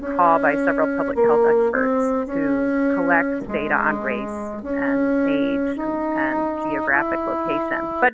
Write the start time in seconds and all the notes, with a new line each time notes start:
0.00 C#4
1.15 A#3
1.72 C4
2.26 C#4
3.47 G#3
4.62 C#4
5.76 D#4
6.91 E4